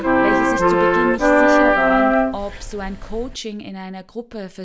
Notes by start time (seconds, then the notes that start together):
0.00 C3 E4 G4 C5
0.58 F3 F4 A4
1.17 B3 D4 G4 D5
1.75 C4 E5